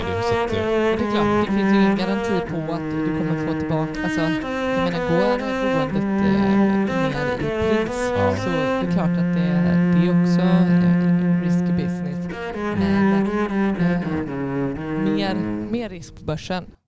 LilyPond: \new Staff \with { instrumentName = "cello" } { \time 4/4 \tempo 4 = 122 ais4 a4 gis4 g4 | ais4 dis2. | dis'4 c'4 b4 c'4 | g2 c'8 b8 a4 |
b4 c'4 f2~ | f1~ | f4 ais8 gis8 g4 gis8 g8 | f8 dis8 cis4 dis4 gis,4 | }